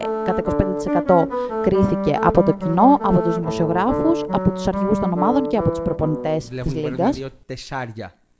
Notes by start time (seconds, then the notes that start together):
0.00 A3
0.43 D3
0.85 D4
1.04 C#4
1.29 B3
1.48 A3
1.72 G3
2.13 A3
2.33 G3
2.60 F#3
2.77 G3
2.98 A3
3.41 A2
3.86 D3
4.27 F#3
4.71 G3
5.14 D3
5.54 E3
5.97 B2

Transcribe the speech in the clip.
κατά 25% κρίθηκε από το κοινό, από τους δημοσιογράφους, από τους αρχηγούς των ομάδων και από τους προπονητές της Λίγκας. Βλέπουμε δύο τεσσάρια